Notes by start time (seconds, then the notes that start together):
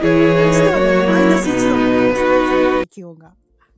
0.00 E3 E4 G#4 C#5
0.37 D#4
0.72 F#3 A#3 F#4
1.07 E4
1.43 B2 B3 D#4 B4
2.11 B3 D#4 F#4